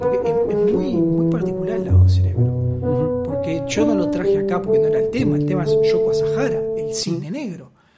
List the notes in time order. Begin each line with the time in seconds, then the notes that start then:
0.00 B3
0.23 A#3
0.47 G#3
0.72 F#3
0.92 E3
1.40 F#3
1.87 F#2
2.36 B2
2.82 B3
3.28 C#4
3.76 D4
4.22 G3
4.66 A3
5.18 D3
5.64 A3